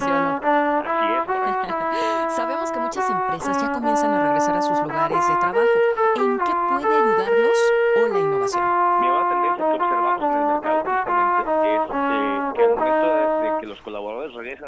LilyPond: \new Staff \with { instrumentName = "trombone" } { \time 4/4 \tempo 4 = 141 cis'4 d'4 e'4 fis'4 | e'2. fis'4 | cis'4 d'2~ d'8 e'8 | f'4 ais'4 a'8 g'8 f'4 |
a'4 ais'2 g'4 | f'2~ f'8 dis'8 f'4 | d'4 dis'8 fis'8 f'4 dis'4 | cis'4. ais8 dis'2 | }